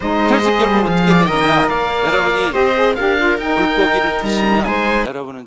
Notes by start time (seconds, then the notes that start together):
0.00 G#3 D#4 C5 D#5
0.41 G#4
0.64 G3
0.85 F3 F5
1.09 D5
1.25 D#3 A#4 D#5 G5
1.68 A#3 D5 F5
2.50 C4 G4 C5 D#5
2.75 G#4
2.95 D4 G4 A#4 F5
3.17 F4
3.37 D#4 G5
4.22 G3 A#5
4.64 G#3 C5 G#5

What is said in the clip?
그래서 결국 어떻게 되느냐? 여러분이 물고기를 드시면 여러분은